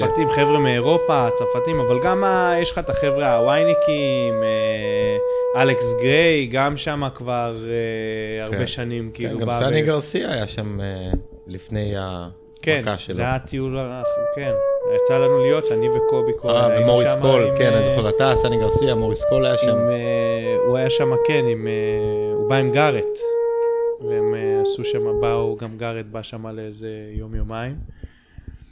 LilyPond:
\new Staff \with { instrumentName = "horn" } { \time 4/4 \tempo 4 = 75 a'4 b'2~ b'8 cis''8 | d''4 cis''4 b'2 | a'1~ | a'1~ |
a'4. d''8 cis''8 b'4 a'8~ | a'8 d''4 cis''4 a'4. | d''4 cis''8 b'8 ais'4 gis'4~ | gis'4 ais'4 gis'8 g'8 gis'4 | }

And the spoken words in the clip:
צרפתים, חבר'ה מאירופה, צרפתים, אבל גם ה, יש לך את החבר'ה ההוואיאנים, אה, אלכס גריי, גם שם כבר אה, הרבה כן. שנים, כאילו, כן, גם סני ו- גרסיה היה שם אה, לפני כן, המכה שלו. זה היה טיול, כן, יצא לנו להיות, אני וקובי כהן, אה, היינו ומוריס שמה קול, עם, כן, אני אה, זוכר, אתה, סני גרסיה, מוריס קול היה שם. אה, הוא היה שם, כן, אה, הוא בא עם גארט, והם אה, עשו שם, באו, גם גארט בא שם לאיזה יום-יומיים.